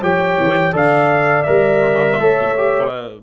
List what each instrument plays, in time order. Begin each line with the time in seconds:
0.00 tuba F3, trombone G4, horn C#5, trumpet G5
0.37 tuba E3
0.72 tuba D3, trombone A4, horn D5, trumpet F5
1.42 tuba G3, trombone A#4, trumpet E5
2.18 tuba A3, trombone A4, horn C#5
2.57 trombone G4